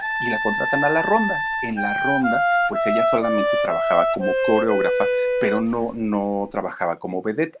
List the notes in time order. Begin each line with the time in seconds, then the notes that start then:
0.00 A5
1.75 G5
2.22 F5
2.72 E5
3.20 D5
3.68 E5
4.18 C5
4.66 B4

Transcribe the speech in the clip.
y la contratan a la ronda. En la ronda, pues ella solamente trabajaba como coreógrafa, pero no, no trabajaba como vedette.